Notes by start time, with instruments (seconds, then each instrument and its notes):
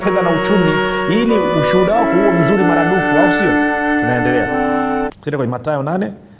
0.00 bassoon F#3, clarinet F#4, oboe A#4, flute C#5
1.26 bassoon B3, oboe B4, flute D5
1.91 bassoon C#4, clarinet E4, oboe A4, flute E5
2.55 clarinet D4, bassoon D4, flute F#5
4.45 bassoon D3, clarinet C4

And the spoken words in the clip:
fedha na uchumi ili ushuhuda wako huo mzuri maradufu au sio? Tunaendelea. Tuende kwenye matayo nane.